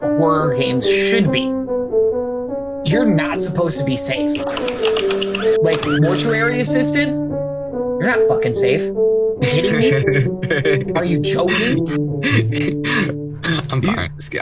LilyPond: \new Staff \with { instrumentName = "tuba" } { \time 4/4 \tempo 4 = 144 d'4 b4 g4 c'4 | b8 a8 b4 cis'4 d'4 | fis4 cis'4 d'8 cis'8 b8 a8 | g4 a4 d2 |
d'4. cis'4 b4 a8~ | a8 g4 a4 b4 a8 | g8 fis4 g8 fis8 d8 g8 fis8 | e8 d8 cis8 a,8 d2 | }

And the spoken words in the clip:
horror games should be. You're not supposed to be safe. Like mortuary assistant, you're not fucking safe. Are Kidding me? Are you joking? I'm buying this game.